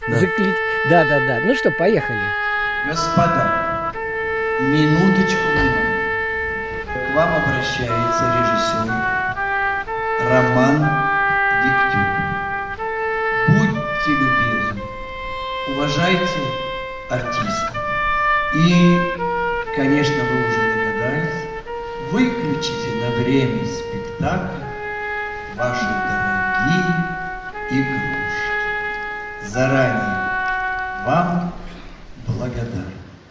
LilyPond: \new Staff \with { instrumentName = "oboe" } { \time 4/4 \tempo 4 = 61 a'2 gis'4 e'4 | a'2. gis'4 | e'4 fis'8 g'8 a'4 g'4~ | g'4 a'4 d''4 c''4~ |
c''4. d''16 e''16 d''4 c''8 ais'8 | a'2 ais'2~ | ais'4 gis'4 fis'2 | gis'2 fis'2 | }